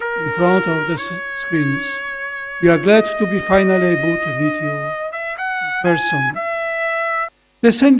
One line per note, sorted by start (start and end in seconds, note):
0.00 0.97 A#4
0.97 2.92 C#5
2.92 5.12 D#5
5.12 5.36 E5
5.37 5.84 F#5
5.84 6.33 G#5
6.34 7.29 E5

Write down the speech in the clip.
in front of the screens. We are glad to be finally able to meet you in person. The St.